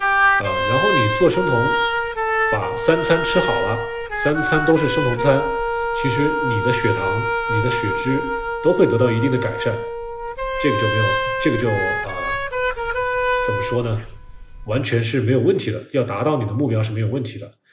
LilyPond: \new Staff \with { instrumentName = "oboe" } { \time 4/4 \tempo 4 = 139 g'4 c''2 ais'4~ | ais'4 a'4 ais'2~ | ais'4. gis'8 fis'4 b'4 | ais'1~ |
ais'1~ | ais'1 | c''2. gis'4 | cis''4 b'8 ais'8 b'2 | }